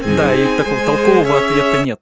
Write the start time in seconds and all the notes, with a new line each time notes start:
0.00 C4 D#4 G#4 G#5
0.62 G#3 G#4 C5
1.23 C#4 C#5 E5